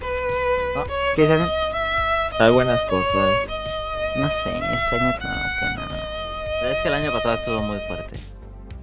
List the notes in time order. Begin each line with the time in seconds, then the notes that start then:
0.01 B4
0.88 C#5
1.17 D#5
1.73 E5
2.31 D#5
2.88 C#5
3.48 D#5
4.60 E5
5.20 F#5
5.76 D#5